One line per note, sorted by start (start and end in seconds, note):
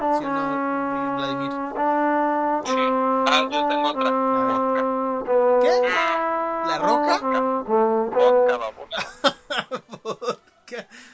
0.00 0.22 D4
0.22 1.75 C#4
1.76 2.63 D4
2.66 3.50 C4
3.50 3.93 D4
3.93 5.25 C4
5.26 5.92 B3
5.93 6.79 E4
6.79 7.20 D4
7.20 7.64 C4
7.67 8.11 A3
8.13 8.57 B3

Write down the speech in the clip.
¿Sí o no, Vladimir? Sí. Ah, yo tengo otra. A ver. Vodka, ¿Qué? Mm, ¿La roca? vodka. Vodka, baboso. Vodka.